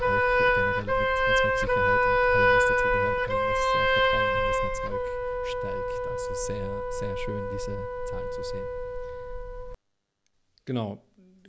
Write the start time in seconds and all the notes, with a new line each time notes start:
0.00 B4
0.87 C5
1.67 B4
3.28 C5
4.89 B4